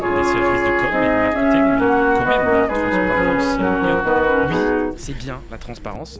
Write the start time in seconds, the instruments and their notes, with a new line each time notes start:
0.00 bassoon C#3, clarinet F4, oboe G#4, flute C#5
0.89 bassoon C4, clarinet D#4, flute D#5
1.33 clarinet C#4, bassoon C#4, flute E5
1.78 bassoon A#3, oboe F#4, flute F#5
2.22 clarinet B3, bassoon B3, flute D#5
2.44 bassoon A#3, clarinet C#4
2.67 bassoon G#3, clarinet D#4, oboe G#4, flute B4
2.91 bassoon F#3
3.12 bassoon F3, clarinet C#4
3.35 bassoon C#3
3.57 bassoon F#3, oboe F#4, flute A#4
3.80 bassoon F3
4.03 bassoon D#3, clarinet B3, flute B4
4.27 clarinet C#4
4.47 bassoon B2, clarinet D#4, flute G#4